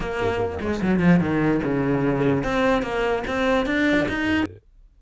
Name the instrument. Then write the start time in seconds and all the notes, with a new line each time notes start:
cello
0.00 A#3
0.60 G#3
0.81 F#3
0.99 F3
1.20 D#3
1.63 C#3
2.43 C4
2.82 A#3
3.27 C4
3.66 D4
4.08 D#4